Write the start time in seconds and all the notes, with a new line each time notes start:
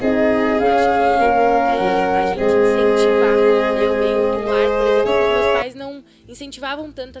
0.00 C4 D#4 G#4 D#5
0.59 C#4 F5
1.18 A#3 A#4
1.75 F#3 F#5
2.34 G#3 C4 G#4 D#5
4.41 G#4 C5
5.04 C#4 C#5 E5